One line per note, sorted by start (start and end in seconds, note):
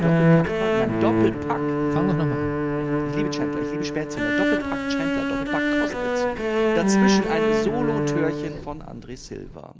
0.00 0.44 E3
0.47 0.88 A3
0.88 1.31 A2
1.33 4.17 D3
4.17 4.60 D4
4.60 5.46 C#4
5.46 5.90 D4
5.92 6.36 B3
6.37 6.81 A3
6.81 7.23 G3
7.23 7.66 A3
7.67 8.55 D3